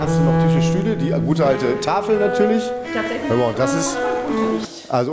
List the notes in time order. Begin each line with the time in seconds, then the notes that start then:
0.00 E3
1.44 G#3
2.13 B3
2.84 E4
3.20 D#4
3.58 C#4
3.92 B3
4.28 A3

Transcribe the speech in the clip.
hast du noch Tische, Stühle. Die gute alte Tafel natürlich. Tatsächlich. Und das ist, also